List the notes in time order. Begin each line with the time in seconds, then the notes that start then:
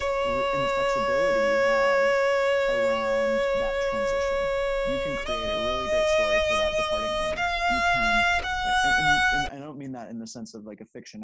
0.00 C#5
5.25 D#5
7.36 F5
8.43 F#5